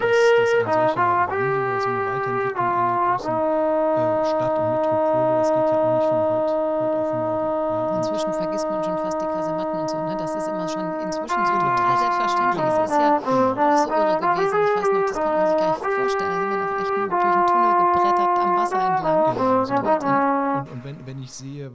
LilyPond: \new Staff \with { instrumentName = "trombone" } { \time 4/4 \tempo 4 = 93 ais'4 dis'8 f'8 g'2 | f'4 dis'2.~ | dis'1~ | dis'1~ |
dis'4. f'2 dis'8 | d'8 c'8 d'8 dis'8 f'16 g'16 gis'8 g'8 dis'8~ | dis'8 g'2 f'4.~ | f'4 fis'8 dis'8 c'8 cis'16 dis'16 cis'4 | }